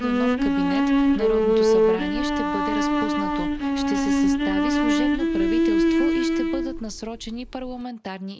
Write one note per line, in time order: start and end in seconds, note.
0.00 0.38 B3
0.38 1.18 C#4
1.19 1.98 A3
1.98 3.58 D4
3.60 4.38 C#4
4.38 5.18 D4
5.18 6.78 E4